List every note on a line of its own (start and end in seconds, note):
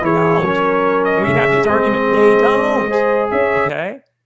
0.00 0.41 E3
0.00 0.41 E4
0.00 0.43 G#4
0.00 1.04 C#5
0.41 1.23 F#3
0.41 1.67 C#4
0.41 1.25 A#4
1.04 1.24 D#5
1.24 1.68 C#3
1.24 2.88 G#4
1.24 1.64 E5
1.64 3.31 G#3
1.64 2.90 C4
1.64 3.28 D#5
2.88 3.70 G#4
2.88 3.29 C5
3.30 3.70 C#4
3.30 3.70 C#5
3.30 3.70 E5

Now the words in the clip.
They don't. And we can have this argument. They don't. Okay.